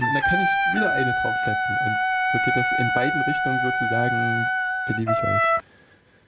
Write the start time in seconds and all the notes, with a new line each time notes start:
0.00 A5
0.21 G5
0.75 F#5
5.06 E5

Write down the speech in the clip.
Mhm. Und dann kann ich wieder eine draufsetzen. Und so geht das in beiden Richtungen sozusagen beliebig weit.